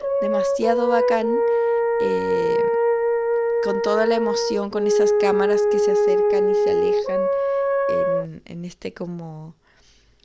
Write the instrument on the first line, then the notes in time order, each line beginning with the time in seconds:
horn
0.00 C#5
0.61 B4
1.20 A#4
4.71 G#4
7.04 C#5